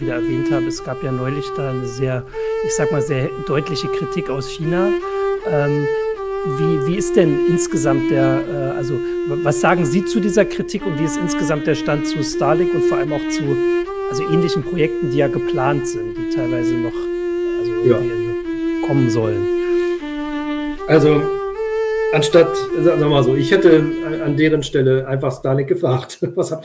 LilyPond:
\new Staff \with { instrumentName = "viola" } { \time 4/4 \tempo 4 = 78 e'4 g'2 a'4 | g'2 f'8 g'8 a'4 | g'4 f'4 e'4 f'4~ | f'2 d'4 dis'4 |
f'4 dis'8 f'8 g'4 f'4~ | f'4 e'4 f'2 | e'4 f'4 d'4 g'4 | a'4 g'8 f'8 e'2 | }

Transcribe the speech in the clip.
wieder erwähnt haben. Es gab ja neulich da eine sehr, ich sag mal, sehr deutliche Kritik aus China. Ähm, wie, wie ist denn insgesamt der, äh, also was sagen Sie zu dieser Kritik und wie ist insgesamt der Stand zu Starlink und vor allem auch zu also ähnlichen Projekten, die ja geplant sind, die teilweise noch also irgendwie ja. kommen sollen? Also anstatt, sagen wir mal so, ich hätte an deren Stelle einfach Starlink gefragt, was habt